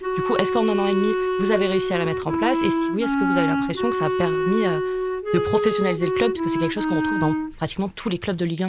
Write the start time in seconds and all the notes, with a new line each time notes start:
0.00 F#4
2.25 E4
2.97 C#4
3.73 F#4
5.22 G#4
5.97 F#4
6.34 E4
6.73 D#4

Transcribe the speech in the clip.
Du coup, est-ce qu'en un an et demi, vous avez réussi à la mettre en place? Et si oui, est-ce que vous avez l'impression que ça a permis euh, de professionnaliser le club? Parce que c'est quelque chose qu'on retrouve dans pratiquement tous les clubs de Ligue 1